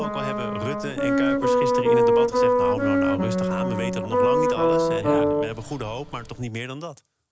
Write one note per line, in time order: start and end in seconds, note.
0.00 0.91 G#3
0.96 1.40 C#4
1.40 1.83 B3
1.83 2.28 A#3
2.31 2.76 B3
2.76 3.17 C#4
3.17 4.08 F#3
4.09 4.55 B3
4.55 5.00 E3
5.02 5.47 D3